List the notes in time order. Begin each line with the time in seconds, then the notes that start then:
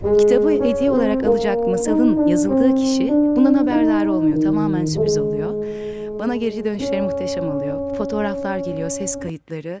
0.02 G#3
0.59 C#4
0.93 C4
1.25 A#3
1.86 D#4
2.16 D4
2.48 C4
3.08 D4
3.71 D#4
4.32 D#3
4.95 G#3
6.79 C#4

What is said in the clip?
kitabı hediye olarak alacak masalın yazıldığı kişi bundan haberdar olmuyor. Tamamen sürpriz oluyor. Bana geri dönüşleri muhteşem oluyor. Fotoğraflar geliyor, ses kayıtları.